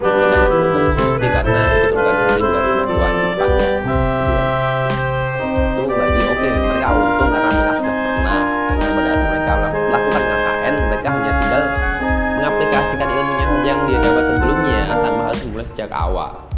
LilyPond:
<<
  \new Staff \with { instrumentName = "clarinet" } { \time 4/4 \tempo 4 = 125 g'2 a'8 b'8 c''4 | b'4 c''4 d''2 | e''2~ e''16 c''4.~ c''16~ | c''16 d''4 dis''4 f''4 g''8.~ |
g''16 gis''2 g''4.~ g''16~ | g''16 gis''2~ gis''8. f''4~ | f''8 fis''8 gis''2.~ | gis''4 fis''2 f''4 | }
  \new Staff \with { instrumentName = "oboe" } { \time 4/4 d'4 e'4. gis'8 a'4 | f'4 e'4 a'4 g'4~ | g'1~ | g'16 d''4. c''8 ais'4.~ ais'16~ |
ais'16 c''4 ais'2~ ais'8.~ | ais'16 c''2~ c''8. gis'4~ | gis'2 c''4 cis''4 | b'8 ais'4. a'4 ais'4 | }
  \new Staff \with { instrumentName = "trombone" } { \time 4/4 b2 c'8 d'8 e'4 | d'4 c'2 b4 | c'2.~ c'16 dis'8.~ | dis'16 g'2 f'4 dis'8.~ |
dis'4~ dis'16 f'4 dis'4.~ dis'16~ | dis'2. cis'4~ | cis'4 dis'2 f'4~ | f'4 ais4 c'4 d'4 | }
  \new Staff \with { instrumentName = "tuba" } { \time 4/4 g8 fis8 e8 d8 c8 b,8 a,8 a8~ | a8 gis8 a8 g8 f4 g4 | c2.~ c16 c'8.~ | c'16 b4 c'4 d'4 dis'8.~ |
dis'16 c'4 d'4 dis'4 dis8.~ | dis16 gis2~ gis8. cis4 | cis'4 c'4 gis4 cis'4 | d'4 dis'4 dis4 ais4 | }
>>